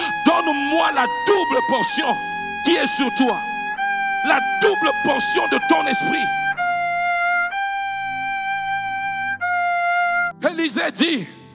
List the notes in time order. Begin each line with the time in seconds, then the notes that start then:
0.00 G#5
0.95 A#5
1.88 G#5
3.76 G5
4.71 G#5
5.60 G5
6.56 F5
7.50 G5
9.40 F5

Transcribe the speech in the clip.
Donne-moi la double portion qui est sur toi. La double portion de ton esprit. Élisée dit,